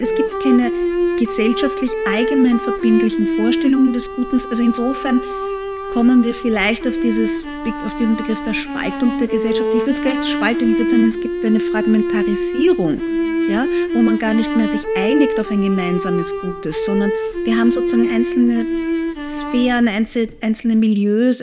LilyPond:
\new Staff \with { instrumentName = "viola" } { \time 4/4 \tempo 4 = 97 a'8 g'8 f'4 g'4 a'4 | g'8 f'8 e'4 g'2~ | g'2. e'4 | d'2 cis'4 a4 |
d'4 e'4 f'2~ | f'4 e'4 f'8 e'8 d'4 | a'4 g'2 a'4 | f'2 e'4 d'4 | }